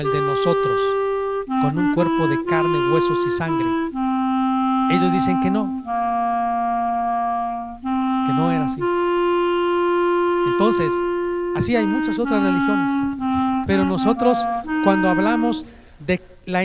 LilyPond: \new Staff \with { instrumentName = "clarinet" } { \time 4/4 \tempo 4 = 123 g'2. c'8 d'8 | e'4 f'2 e'4 | c'1 | ais1 |
c'2 f'2~ | f'1 | dis'4 cis'2 c'4 | cis'8 c'8 ais4 dis'2 | }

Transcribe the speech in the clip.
el de nosotros, con un cuerpo de carne, huesos y sangre. Ellos dicen que no, que no era así. Entonces, así hay muchas otras religiones. Pero nosotros cuando hablamos de la